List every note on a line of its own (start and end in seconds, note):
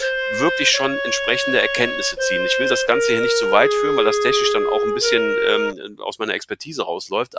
0.00 0.71 C5
0.73 2.16 C#5
2.17 2.88 C5
2.88 3.58 A#4
3.58 5.01 G#4
5.01 5.72 A#4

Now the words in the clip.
wirklich schon entsprechende Erkenntnisse ziehen. Ich will das Ganze hier nicht zu weit führen, weil das technisch dann auch ein bisschen ähm, aus meiner Expertise rausläuft.